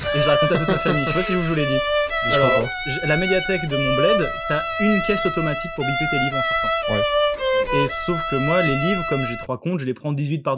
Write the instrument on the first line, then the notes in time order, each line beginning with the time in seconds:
violin
0.03 D5
0.53 E5
1.56 D5
2.09 E5
2.63 F#5
3.70 D5
4.21 E5
5.80 F5
6.31 E5
6.82 D5
7.39 C5
7.66 B4
7.88 E5